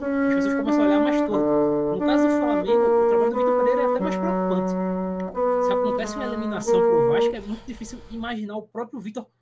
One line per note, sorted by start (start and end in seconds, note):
0.00 0.65 C#4
0.65 1.29 D4
1.29 1.96 D3
1.98 2.65 D4
2.65 3.32 A#3
3.32 3.98 B3
3.98 5.32 F#3
5.33 6.00 B3
6.02 6.65 G#3
6.65 7.31 A#3